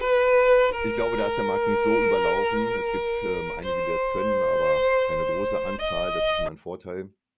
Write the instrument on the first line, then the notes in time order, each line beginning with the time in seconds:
violin
0.00 B4
0.72 A#4
3.63 C5
5.78 D#5